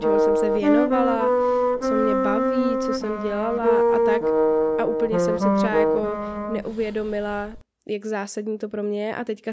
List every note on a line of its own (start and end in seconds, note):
0.00 0.60 D#3
0.61 0.89 D4
0.89 1.17 C4
1.17 1.77 B3
1.80 3.00 C4
3.00 3.60 G#3
3.61 4.20 A#3
4.20 5.10 D#3
5.10 5.39 F3
5.39 5.69 G3
5.71 6.01 D#3
6.01 6.61 G#3